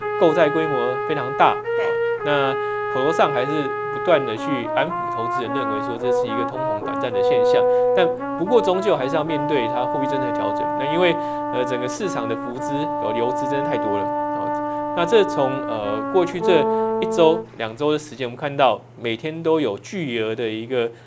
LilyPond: \new Staff \with { instrumentName = "trombone" } { \time 4/4 \tempo 4 = 110 gis'2. ais'4 | gis'1 | cis'8 dis'8 f'4 cis'4 b8 cis'8 | dis'8 cis'8 b2 cis'8 d'8 |
e'8 cis'8 d'2.~ | d'2 cis'4 d'4~ | d'1~ | d'4 cis'4 a2 | }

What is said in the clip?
购债规模非常大。对。那口头上还是不断的去安抚投资人，认为说这是一个通膨短暂的现象。但不过终究还是要面对它货币政策调整。那因为呃整个市场的浮资有流资真的太多了。那这从呃过去这一周两周的时间，我们看到每天都有巨额的一个